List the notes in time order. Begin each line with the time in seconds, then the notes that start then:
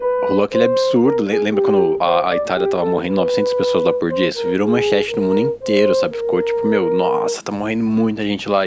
0.00 B4
0.51 C5
1.03 A#4
1.29 G#4
1.51 G4
2.03 C5
2.27 D5
2.55 G4
2.79 A4
3.05 B4
4.09 C5
4.35 A#4
4.59 G#4
5.07 A#4
5.60 C5
6.11 A#4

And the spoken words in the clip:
rolou aquele absurdo. le- Lembra quando a, a Itália tava morrendo 900 pessoas lá por dia? Isso virou manchete no mundo inteiro, sabe? Ficou tipo, meu, nossa, tá morrendo muita gente lá.